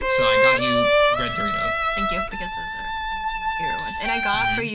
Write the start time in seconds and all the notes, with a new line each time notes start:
0.01 C5
0.58 D5
1.14 E5
2.31 A5
4.04 G5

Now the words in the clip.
So I got you red Dorito. Thank you, because those are I think my favorite ones, and I got for mm-hmm.